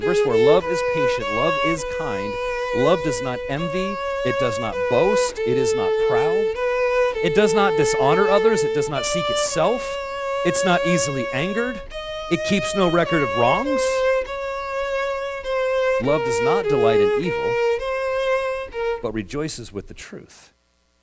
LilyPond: \new Staff \with { instrumentName = "violin" } { \time 4/4 \tempo 4 = 101 gis'8 a'8 b'4 cis''4 b'4~ | b'2 cis''2 | b'4 a'2 b'4 | a'2. d''4 |
cis''1 | dis''2 cis''4 c''4 | cis''2 c''4 ais'4 | gis'4 ais'4 c''4. ais'8 | }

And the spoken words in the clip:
Verse 4 Love is patient, love is kind, love does not envy, it does not boast, it is not proud, It does not dishonor others, it does not seek itself, it's not easily angered, it keeps no record of wrongs. Love does not delight in evil, but rejoices with the truth.